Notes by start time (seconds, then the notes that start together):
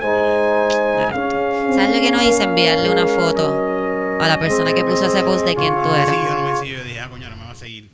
0.00 G#3 D#4 C5 G#5
1.11 C#4 G#4 F5
1.66 C4
2.20 A#3 A#4
2.82 G#3
3.35 F#3 D#5
4.45 G#3 C4 G#4
5.55 C#3 F4 C#5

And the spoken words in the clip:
No era yo, no era yo. No eras tú. ¿Sabes lo que no hice? Enviarle una foto a la persona que puso ese post de eh, quién tú no eras. siguió, no me siguió. Yo dije, ah, coño, no me va a seguir.